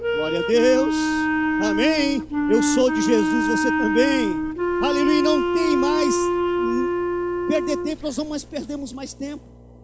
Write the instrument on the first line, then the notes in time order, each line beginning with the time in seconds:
clarinet
0.00 A#4
0.53 D#4
2.30 D4
2.84 D#4
4.55 F4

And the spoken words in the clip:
Glória a Deus. Amém. Eu sou de Jesus, você também. Aleluia. Não tem mais perder tempo, nós não mais perdemos mais tempo.